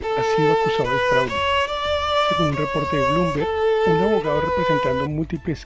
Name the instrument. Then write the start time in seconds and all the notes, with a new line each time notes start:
violin
0.02 A4
0.84 B4
1.29 C#5
1.67 D5
2.53 C#5
3.40 A4
4.23 B4